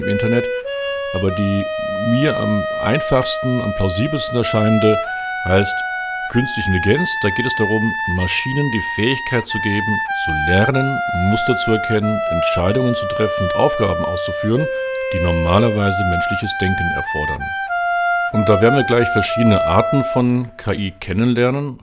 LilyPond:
\new Staff \with { instrumentName = "clarinet" } { \time 4/4 \tempo 4 = 95 b'4 cis''4 dis''2~ | dis''2. e''4 | fis''2 gis''4 a''4~ | a''4 ais''2 a''4 |
g''4 f''2 e''4 | d''2. c''4~ | c''4 f''4 g''4 a''8 g''8 | f''4 e''8 f''16 g''16 f''8 e''4. | }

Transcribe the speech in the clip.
im Internet. Aber die mir am einfachsten, am plausibelsten erscheinende heißt Künstliche Intelligenz. Da geht es darum, Maschinen die Fähigkeit zu geben, zu lernen, Muster zu erkennen, Entscheidungen zu treffen und Aufgaben auszuführen, die normalerweise menschliches Denken erfordern. Und da werden wir gleich verschiedene Arten von KI kennenlernen.